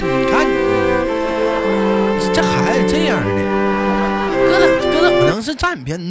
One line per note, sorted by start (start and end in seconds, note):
0.00 0.53 C4
0.00 2.12 E4
0.00 1.05 G4
0.00 3.23 C5
0.53 1.07 B3
1.07 1.62 A3
1.07 3.22 A4
1.63 2.15 G3
2.12 3.22 F#3
2.12 4.27 D4
3.22 4.28 G3
3.22 5.33 G4
3.22 4.30 B4
4.28 5.33 C3
4.28 4.81 E4
4.28 4.79 C5
4.79 5.33 F4
4.79 5.33 D5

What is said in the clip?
你看你这孩子这样的，哥怎哥怎么能是占你便宜？